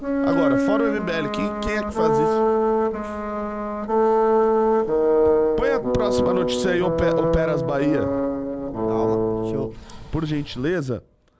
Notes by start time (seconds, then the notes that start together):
0.00 C#4
0.95 G#3
1.94 A3
2.92 G#3
3.87 A3
4.87 D#3
5.81 B2
6.78 E3
7.74 C#3
8.72 A2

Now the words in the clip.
Agora, fora o MBL, quem, quem é que faz isso? Põe a próxima notícia aí, Operas Bahia. Calma, deixa eu. Por gentileza.